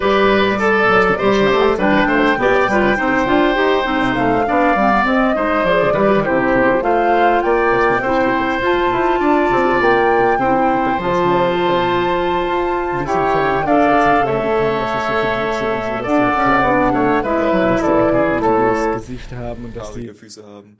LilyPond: <<
  \new Staff \with { instrumentName = "flute" } { \time 4/4 \tempo 4 = 101 d''2. g''4~ | g''2. f''4~ | f''8 dis''4 d''4 c''4 f''8~ | f''8 g''2 a''4.~ |
a''8 g''2 a''4.~ | a''2 g''4 f''4 | e''2. fis''4~ | fis''4 e''4 d''4 cis''4 | }
  \new Staff \with { instrumentName = "oboe" } { \time 4/4 b'4 a'4 c''4 b'8 c''8 | d''8 b'8 c''2~ c''8 d''8~ | d''4 c''4 b'8 g'4 c''8~ | c''8 d''4 c''2 d''8~ |
d''4. c''2~ c''8~ | c''2 cis''4 d''4 | cis''2. d''4~ | d''8 cis''8 b'4 a'8 gis'8 a'4 | }
  \new Staff \with { instrumentName = "clarinet" } { \time 4/4 g'4 a'4 g'4 d'4 | g'8 f'8 dis'8 f'8 g'8 dis'4 d'8 | c'16 b16 c'8 dis'8 gis'8 g'8 e'4 f'8~ | f'4. e'4 f'4.~ |
f'4. e'4 f'4.~ | f'2 g'4 a'4~ | a'1 | d'4 e'2. | }
  \new Staff \with { instrumentName = "bassoon" } { \time 4/4 g4. fis8 g8 a8 g8 a8 | b8 g8 c'8 d'8 dis'8 c'8 a8 b8 | g8 c'8 gis8 f8 g8 c4 a8~ | a8 ais4 c'4 f'8 e'8 d'8 |
c'8 ais4 c'4 f4.~ | f4 f'4 e'4 d'4 | a2. d'8 cis'8 | b8 a8 gis8 fis8 e4 a4 | }
>>